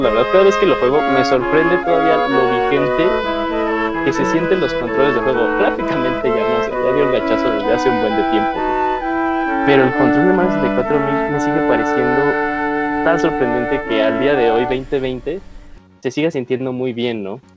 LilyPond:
<<
  \new Staff \with { instrumentName = "flute" } { \time 4/4 \tempo 4 = 130 dis''2 f''4 cis''4 | f''4 fis''4 dis''4 e''8 dis''8 | cis''8 b'2 cis''4 b'8~ | b'8 e''2 dis''4 e''8~ |
e''8 fis''4 g''4 a''4 g''8~ | g''4. fis''4 e''4.~ | e''8 fis''2.~ fis''8~ | fis''2 e''4 fis''4 | }
  \new Staff \with { instrumentName = "oboe" } { \time 4/4 c''2 cis''4 gis'4 | cis''2 b'2 | a'8 gis'8 a'8 b'4 a'8. gis'16 fis'8~ | fis'8 b'4 c''4 b'4.~ |
b'1~ | b'8 a'2 b'4 a'8~ | a'1~ | a'1 | }
  \new Staff \with { instrumentName = "clarinet" } { \time 4/4 gis'2. f'4 | gis'4 fis'2 e'4~ | e'2.~ e'8 dis'8~ | dis'8 e'4 a'4 fis'4 e'8~ |
e'8 dis'4 e'4 fis'4 e'8~ | e'4. d'2 cis'8~ | cis'8 d'2.~ d'8~ | d'2 e'4 d'4 | }
  \new Staff \with { instrumentName = "bassoon" } { \time 4/4 gis2 cis'4 cis4 | cis'8 b8 ais4 b8 a8 gis8 a8~ | a8 e8 fis8 gis8 e8 a4.~ | a8 gis4 a4 b4 cis'8~ |
cis'8 b4 e'4 dis'4 e'8~ | e'8 cis'4 d'4 g4 a8~ | a8 d2.~ d8~ | d4 d'4 cis'4 d'4 | }
>>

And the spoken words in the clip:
La verdad, cada vez que lo juego me sorprende todavía lo vigente que se sienten los controles de juego. Gráficamente ya no, o sea, ya dio el gachazo desde hace un buen de tiempo, ¿no? Pero el control de Mario 64 a mí me sigue pareciendo tan sorprendente que al día de hoy, 2020, se siga sintiendo muy bien, ¿no?